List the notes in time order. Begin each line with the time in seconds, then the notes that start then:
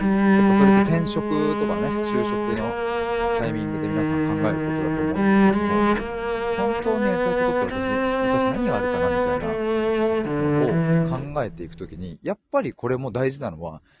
0.00 G3
0.86 G#3
2.58 A#3
3.44 D#3
5.15 G3
5.53 G#3
5.98 A#3
6.83 B3
7.70 C4
8.54 B3
9.41 A3
10.25 D3
10.70 E3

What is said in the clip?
やっぱそれって転職とかね、就職のタイミングで皆さん考えることだと思うんですけども、本当にやりたいことって私、私何があるかなみたいなのを考えていくときに、やっぱりこれも大事なのは、